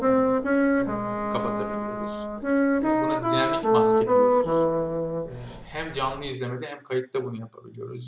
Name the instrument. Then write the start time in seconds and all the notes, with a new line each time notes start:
bassoon
0.00 C4
0.44 C#4
0.86 G#3
2.41 C#4
2.81 D#4
3.21 E4
3.62 A3
4.06 B3
4.44 E3